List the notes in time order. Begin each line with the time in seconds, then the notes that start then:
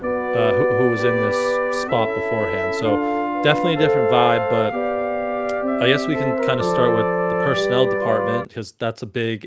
0.00 B3 F#4 D5
0.97 G4 B4
1.87 C#4 E4 A4 E5
2.82 D4 F4 F5
3.34 B4
3.75 A3 A4 C5
4.71 B3 G4 D5
5.62 C4 E5
6.10 A4 C5
6.37 A#4
6.58 F3 A4 D5
7.51 G3 G4 B4
7.99 F4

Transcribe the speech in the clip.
uh, who, who was in this spot beforehand so definitely a different vibe but i guess we can kind of start with the personnel department because that's a big